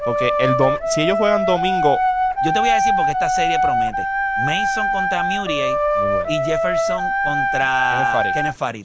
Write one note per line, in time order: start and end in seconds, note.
0.00 0.78 D5
0.79 1.55 E5
1.55 2.33 F#5
2.35 3.12 G5
3.12 3.90 F#5
3.91 5.45 G5
5.45 6.23 D5
6.23 6.97 E5
6.97 8.53 G5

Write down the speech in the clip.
Porque el dom- si ellos juegan domingo, Yo te voy a decir porque esta serie promete. Mason contra Muriel muy bueno. y Jefferson contra Kenneth Farid. Kenneth Farid.